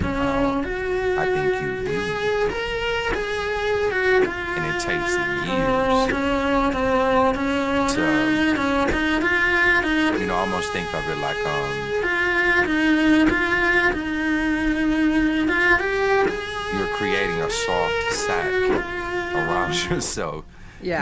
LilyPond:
\new Staff \with { instrumentName = "cello" } { \time 4/4 \tempo 4 = 96 cis'4 fis'2 gis'4 | ais'4 gis'4~ gis'16 fis'8 f'4~ f'16~ | f'8. c'4 cis'4 c'4 cis'16~ | cis'8. dis'4 cis'8 dis'8 f'4 dis'16~ |
dis'16 gis'2. f'8.~ | f'16 dis'4 f'4 dis'4.~ dis'16~ | dis'8. f'8 g'8. gis'2 | ais'4 gis'8 fis'8 f'2 | }